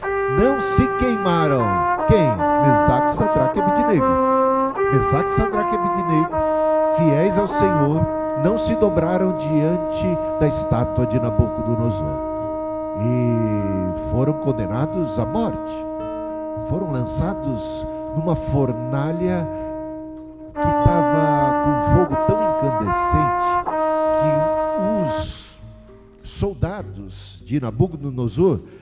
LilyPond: \new Staff \with { instrumentName = "trombone" } { \time 4/4 \tempo 4 = 76 g'2 f'8 dis'8 d'4 | dis'8 d'8 c'4 g'4 f'4 | dis'4. d'8 dis'2~ | dis'1~ |
dis'1~ | dis'1~ | dis'2 d'2 | dis'4 f'4 dis'2 | }